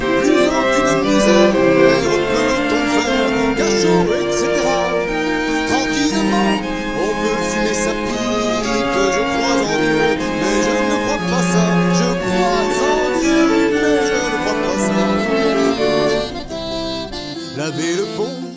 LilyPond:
<<
  \new Staff \with { instrumentName = "violin" } { \time 4/4 \tempo 4 = 118 c''8 d''8 e''4 d''4 c''4 | f''1 | d''2 g''2 | ais''4 gis''2. |
dis''4 f''2 g''4 | gis''1 | a''2 gis''8 a''8 fis''4~ | fis''4 e''2 d''4 | }
  \new Staff \with { instrumentName = "violin" } { \time 4/4 g'4 c''4 b'4 g'4 | c''4. ais'8 c''8 ais'8 a'4 | ais'1~ | ais'4 c''2.~ |
c''4 cis''4. c''8 ais'4 | c''2 cis''2~ | cis''2 d''8 a'4. | b'2 a'8 g'8 fis'4 | }
  \new Staff \with { instrumentName = "viola" } { \time 4/4 e'8 f'8 g'4. f'8 e'4 | f'8 dis'8 d'4 c'4 f'4~ | f'2 dis'2~ | dis'1 |
gis'2 cis'4 dis'4~ | dis'2 gis'2 | fis'2 e'4 d'4~ | d'2 cis'4 a4 | }
  \new Staff \with { instrumentName = "cello" } { \time 4/4 c'2 g4 c4 | a4 ais4 a4 g8 f8 | ais2 dis'2 | g4 gis2.~ |
gis4 cis'4 ais4 dis4 | gis2 f2 | fis8 gis8 a8 b8 cis'4 d'8 cis'8 | b8 a8 g4 a4 d4 | }
>>